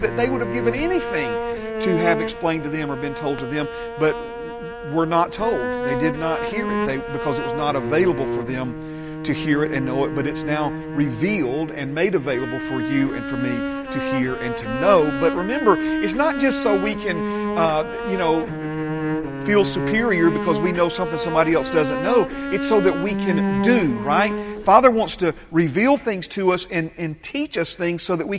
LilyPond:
\new Staff \with { instrumentName = "cello" } { \time 4/4 \tempo 4 = 78 ais,4 ais4 a4 ais4~ | ais2. b4 | ais8 gis8 ais4 ais,4 dis4~ | dis1 |
dis'4 cis'4 c'8 ais8 c'8 cis'8 | dis'4 cis'4 gis4 ais4 | dis4 cis4 gis4 ais4 | c'4 cis'4 g4 gis4 | }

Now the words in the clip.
that they would have given anything to have explained to them or been told to them, but were not told. They did not hear it they, because it was not available for them to hear it and know it, but it's now revealed and made available for you and for me to hear and to know. But remember, it's not just so we can, uh, you know, feel superior because we know something somebody else doesn't know. It's so that we can do, right? Father wants to reveal things to us and, and teach us things so that we